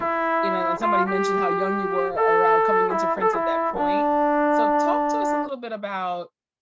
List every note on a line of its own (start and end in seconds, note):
0.00 0.80 E4
0.82 1.07 F4
1.07 2.14 G4
2.16 2.90 A4
2.90 3.17 E4
3.20 3.34 A4
3.34 3.74 E4
3.77 5.49 D4